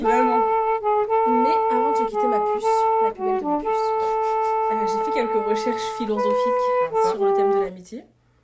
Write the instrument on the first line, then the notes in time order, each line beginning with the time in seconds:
saxophone
0.02 A4
0.80 G#4
1.07 A4
2.10 G#4
2.60 A4
3.15 F#4
3.41 D4
3.62 A4
6.14 B4
6.89 A4
7.15 G4